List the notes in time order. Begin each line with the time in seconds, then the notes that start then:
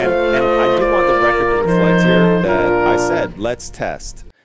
0.00 A3 F4 C5 F5
0.40 D#5
0.80 A#3 D5
1.23 A#4
1.64 F3 D#4 C5
2.06 A4
2.43 A#2 D4 F4 A#4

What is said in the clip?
And, and I do want the record to reflect here that I said, let's test.